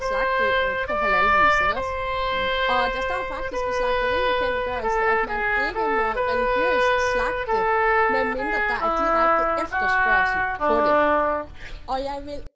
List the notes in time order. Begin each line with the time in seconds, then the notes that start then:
0.00 C5
0.87 D5
1.74 C5
3.52 B4
4.82 A4
5.28 G#4
5.74 A4
6.15 B4
7.47 A4
8.37 G#4
8.79 E4
9.71 F#4
10.58 D4